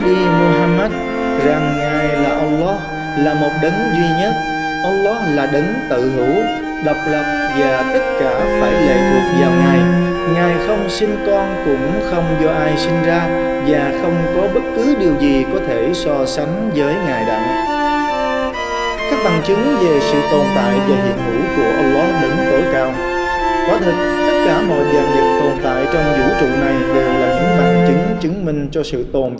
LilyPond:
<<
  \new Staff \with { instrumentName = "violin" } { \time 4/4 \tempo 4 = 68 ais'4 f''2 g''4~ | g''2. f''8 g''8~ | g''4. gis''2 g''8~ | g''1~ |
g''2. a''4~ | a''4 b''8 c'''8 ais''2 | g''2 a''4 ais''4 | a''4 g''4. f''4. | }
  \new Staff \with { instrumentName = "violin" } { \time 4/4 f'2 ais'2~ | ais'1~ | ais'8 c''2 cis''4.~ | cis''8 c''2.~ c''8~ |
c''1 | d''4 dis''4 d''2 | c''2. d''4 | a'4 d''4 c''2 | }
  \new Staff \with { instrumentName = "viola" } { \time 4/4 d'4 c'4 d'4 dis'4~ | dis'1~ | dis'4. f'2~ f'8~ | f'8 e'2.~ e'8~ |
e'2. f'4~ | f'1 | e'2 f'2~ | f'2 e'4 a'4 | }
  \new Staff \with { instrumentName = "cello" } { \time 4/4 ais4 a4 ais4 dis4~ | dis2 dis'2 | d'8 c'8 ais8 gis8 g8 f4 ais8~ | ais8 c'2.~ c'8~ |
c'2. f'8 e'8 | d'8 c'8 ais8 a8 ais8 a8 g4 | c'2 f'8 e'8 d'4 | c'4 ais4 c'4 f4 | }
>>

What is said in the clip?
đi Muhammad rằng Ngài là Allah, là một đấng duy nhất. Allah là đấng tự hữu, độc lập và tất cả phải lệ thuộc vào Ngài. Ngài không sinh con cũng không do ai sinh ra và không có bất cứ điều gì có thể so sánh với Ngài đặng. Các bằng chứng về sự tồn tại và hiện hữu của Allah đấng tối cao Quả thực, tất cả mọi dạng vật tồn tại trong vũ trụ này đều là những bằng chứng chứng minh cho sự tồn